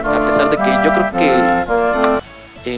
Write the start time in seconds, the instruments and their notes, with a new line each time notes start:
0.00 bassoon D3, clarinet A3, oboe F4
0.06 flute D5
0.55 bassoon G3, clarinet A#3, oboe G4, flute E5
1.11 bassoon F3, clarinet C4, oboe A4, flute F5
1.65 clarinet A#3, bassoon A#3, oboe F4, flute D5
1.92 bassoon A3, clarinet C4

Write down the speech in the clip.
a pesar de que yo creo que eh,